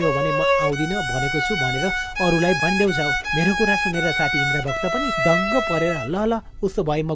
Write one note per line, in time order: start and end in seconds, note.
0.00 0.71 C#5
0.72 2.15 F#5
2.15 2.86 G#5
2.87 3.23 F#5
3.24 3.93 G#5
3.93 4.64 F#5
4.67 6.10 E5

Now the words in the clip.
हो भने म आउँदिन भनेको छु भनेर अरूलाई भनिदेऊ जाऊ। मेरो कुरा सुनेर साथी इन्द्रभक्त पनि दङ्ग परेर ल ल उसो भए म